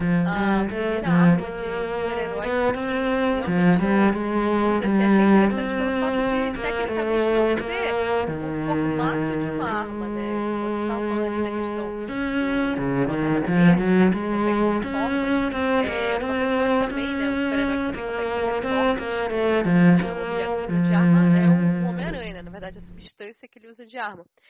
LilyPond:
\new Staff \with { instrumentName = "cello" } { \time 4/4 \tempo 4 = 87 f8 g8 a8 f8 ais4. b8 | c'4 f8 g8 gis4 g4 | c'4. ais8 a4 ais4 | dis2 gis2~ |
gis4. cis'4 cis8 dis8 f8 | fis8 gis4 cis'4 c'8 ais8 c'8~ | c'8 cis'4. ais4 c'8 ais8 | a8 f8 ais4 f2 | }